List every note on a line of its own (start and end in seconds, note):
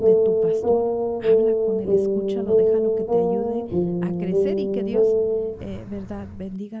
0.00 0.62 A3
0.63 1.22 A#3
1.22 1.84 A3
1.86 2.47 G3
2.47 3.07 A3
3.07 3.69 A#3
3.71 4.30 F3
4.30 4.92 G3
4.92 5.54 A3